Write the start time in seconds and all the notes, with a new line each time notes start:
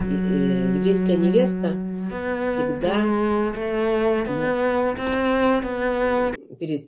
0.00 F#3
2.10 B3
2.84 G#3
3.55 A3
4.25 B3
4.97 C4
5.62 B3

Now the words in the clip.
еврейская невеста всегда перед,